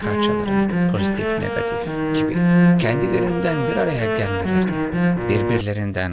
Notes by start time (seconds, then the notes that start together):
0.01 G#3
0.45 G3
0.71 F3
0.98 G3
1.18 A3
1.41 A#3
1.86 D#3
2.34 F3
2.81 A#2
3.28 A#3
3.99 A3
4.22 A#3
4.44 F#3
4.69 D#3
4.92 F3
5.16 A#2